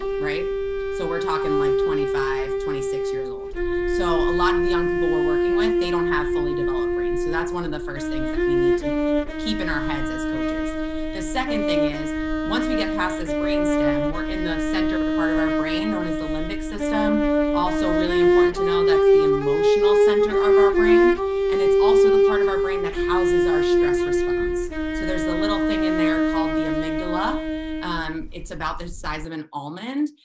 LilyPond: \new Staff \with { instrumentName = "viola" } { \time 4/4 \tempo 4 = 68 g'1 | f'1~ | f'4 dis'8 f'8 d'8 dis'4.~ | dis'4 d'8 dis'4. d'4 |
dis'2. d'4 | dis'8 f'8 g'4 gis'4 g'8 f'8 | g'2 f'2 | dis'1 | }